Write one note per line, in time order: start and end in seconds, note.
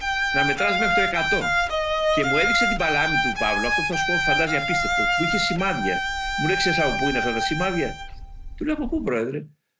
0.00 0.56 G5
0.57 1.13 F5
1.14 1.41 G5
1.41 1.68 F5
1.69 2.23 D#5
2.23 2.78 F5
2.78 3.34 G5
3.36 3.91 G#5
3.92 4.46 G5
4.46 5.58 F5
5.58 8.08 G5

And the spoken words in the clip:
να μετράς μέχρι το 100. Και μου έδειξε την παλάμη του Παύλου, αυτό που θα σου πω φαντάζει απίστευτο, που είχε σημάδια. Μου λέει, ξέρεις από πού είναι αυτά τα σημάδια; Του λέω, από πού πρόεδρε;